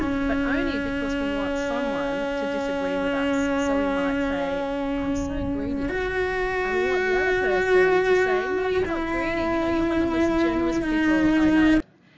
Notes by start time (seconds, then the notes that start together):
0.00 C#4
5.88 F#4
8.85 E4
10.82 D#4